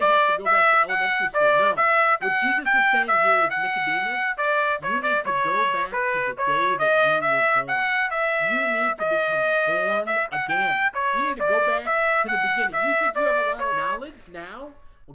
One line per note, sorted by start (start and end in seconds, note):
0.00 0.42 D5
0.45 0.88 E5
0.88 1.31 F#5
1.33 1.76 D5
1.76 2.20 E5
2.20 2.64 F#5
2.64 3.07 G5
3.07 3.50 E5
3.50 4.37 F#5
4.37 4.81 D5
4.82 5.02 C#5
5.02 5.24 D5
5.25 5.90 C#5
5.92 6.36 B4
6.37 6.78 C#5
6.78 7.21 D#5
7.21 7.64 E5
7.67 8.10 F#5
8.10 8.98 E5
8.98 10.06 D#5
10.06 10.27 E5
10.31 10.49 F#5
10.49 10.92 G5
10.93 11.37 C#5
11.39 11.83 D5
11.85 12.27 E5
12.27 12.71 F#5
12.72 13.14 E5
13.14 13.58 D5
13.58 14.02 C#5